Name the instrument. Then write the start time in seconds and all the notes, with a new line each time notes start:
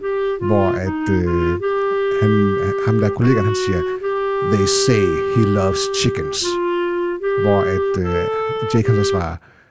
clarinet
0.00 G4
0.38 F4
0.81 D#4
1.23 F4
1.59 G4
3.19 F#4
4.00 G4
6.40 F4
7.19 G4
8.01 A4
8.82 G4